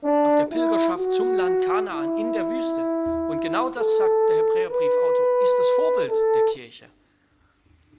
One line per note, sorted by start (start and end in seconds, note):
0.03 0.49 D4
0.51 0.95 E4
0.95 1.88 F#4
1.89 3.76 E4
3.76 4.69 A4
4.69 6.08 B4
6.08 6.55 A4